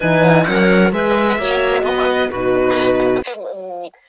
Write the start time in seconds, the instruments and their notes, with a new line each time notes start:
0.00 cello E3, horn D#4, clarinet B4, violin G#5
0.45 cello F#3, horn C#4, clarinet A#4, violin F#5
0.91 cello G#3, horn G#4, clarinet B4, violin E5
1.38 cello A#3, horn F#4, clarinet C#5
1.83 cello B3, clarinet B4, violin D#5
2.30 cello B2, horn D#4, clarinet F#4, violin B4